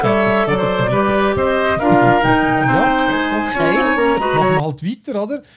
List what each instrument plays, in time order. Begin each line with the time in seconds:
0.00 bassoon G3, clarinet A4, oboe C#5, flute E5
0.47 bassoon F#3, flute D5, oboe D5
0.57 oboe C5
0.91 bassoon G3, clarinet G4, oboe B4
1.35 bassoon C4, oboe C5, flute D#5
1.78 bassoon D4, clarinet F4, oboe A#4, flute F5
2.22 bassoon D#4, clarinet D#4, flute G5
2.66 bassoon C4, oboe C5
3.08 bassoon G#3, flute G#5
3.53 bassoon C#4, clarinet F4, oboe C#5
3.74 bassoon C4, clarinet D#4
3.95 bassoon A#3, clarinet C#4, flute A#5
4.18 bassoon G#3, clarinet F#4, oboe B4
4.39 bassoon F#3, oboe C#5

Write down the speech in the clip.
fertig, es geht jetzt noch weiter. Dann findest du so, oh, ja, okay. machen wir halt weiter, oder?